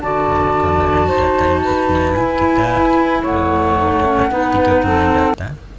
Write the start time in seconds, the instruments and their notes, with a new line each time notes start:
0.00 cello D3, clarinet F#4, saxophone D5, flute A5
1.07 cello D#4, saxophone C5
1.63 saxophone B4
2.14 cello E4, clarinet E4, flute G#5
3.21 cello A3, saxophone C#5, flute F#5
3.75 clarinet D#4
4.03 clarinet C#4
4.30 cello B3, clarinet D#4, saxophone B4
4.82 cello C4, saxophone A4